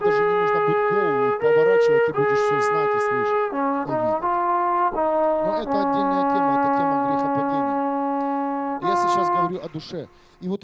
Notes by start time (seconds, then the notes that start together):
0.00 G#4
1.40 A#4
2.14 G#4
3.51 C#4
3.88 D#4
4.22 F4
4.94 D#4
5.64 C#4
8.81 F4